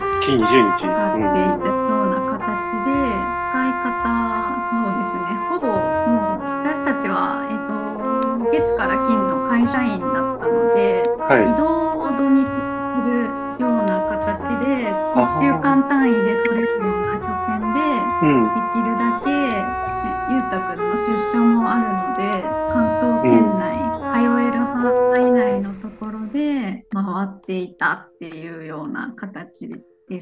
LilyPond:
\new Staff \with { instrumentName = "trombone" } { \time 4/4 \tempo 4 = 75 g'8 f'8 dis'8 d'8 c'4 f'4~ | f'2. dis'4 | cis'2 c'8 ais8 c'4 | cis'8 c'8 ais4 dis'4 cis'4~ |
cis'4 dis'4 cis'8 dis'8 f'8 cis'8 | ais'4 gis'8 fis'8 f'2 | fis'2 gis'4 fis'4 | dis'2 cis'4 b4 | }